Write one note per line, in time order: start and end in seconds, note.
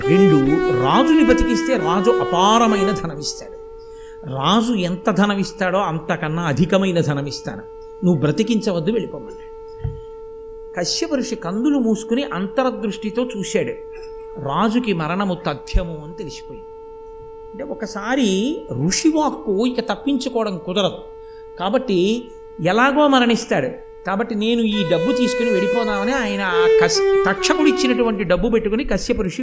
0.01 0.45 G4
0.46 0.90 F#4
0.92 1.77 E4
1.77 2.64 F#4
2.64 3.08 G4
3.08 24.70 A4
24.72 26.48 B4
26.49 26.94 A4
26.94 27.37 G4
27.37 28.26 F#4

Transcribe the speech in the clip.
రెండు రాజుని బతికిస్తే రాజు అపారమైన ధనమిస్తాడు. రాజు ఎంత ధనమిస్తాడో అంతకన్నా అధికమైన ధనమిస్తాను. నువ్వు బ్రతికించవద్దు వెళ్ళిపోమన్నాడు కశ్యపరుషి కందులు మూసుకుని అంతరదృష్టితో చూశాడు. రాజుకి మరణము తథ్యము అని తెలిసిపోయింది. అంటే ఒకసారి ఋషివాక్కు ఇక తప్పించుకోవడం కుదరదు. కాబట్టి ఎలాగో మరణిస్తాడు. కాబట్టి నేను ఈ డబ్బు తీసుకుని వెళ్ళిపోదామని ఆయన ఆ కశ్ తక్షకుడు ఇచ్చినటువంటి డబ్బు పెట్టుకుని కశ్యప ఋషి